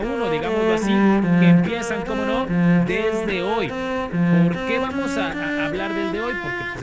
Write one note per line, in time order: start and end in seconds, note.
0.03 0.43 A#3
0.43 0.81 A3
0.81 1.22 G3
1.23 1.64 F3
1.67 2.06 A#3
2.06 2.47 C4
2.48 2.87 F3
2.87 3.28 A3
3.31 3.69 A#3
3.69 4.10 C4
4.12 4.53 F3
4.54 4.90 C4
4.90 5.31 C#4
5.32 5.73 D4
5.76 6.15 E4
6.15 6.77 F4